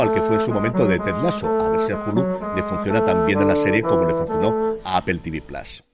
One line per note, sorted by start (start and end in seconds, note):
0.00 0.48 A3
0.48 0.72 G#3
0.73 0.96 F#3
0.97 1.42 G#3
1.42 1.89 A3
1.91 2.14 G#3
2.14 2.37 F#3
2.39 2.87 G#3
2.87 3.32 A3
3.32 3.80 D3
3.82 4.27 E3
4.27 4.75 A3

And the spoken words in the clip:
al que fue en su momento de Ted Lasso. A ver si a Hulu le funciona tan bien a la serie como le funcionó a Apple TV Plus.